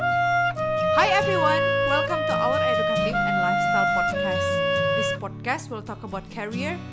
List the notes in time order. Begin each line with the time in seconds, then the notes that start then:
0.00 F5
0.55 D#5
1.05 C#5
2.07 D#5
3.11 F5
4.13 C#5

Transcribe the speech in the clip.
Hi everyone, welcome to our educative and lifestyle podcast. This podcast will talk about career,